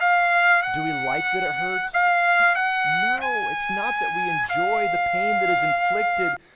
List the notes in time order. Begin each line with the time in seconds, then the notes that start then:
0.00 F5
0.62 F#5
1.93 F5
2.55 F#5
3.21 G#5
4.49 F5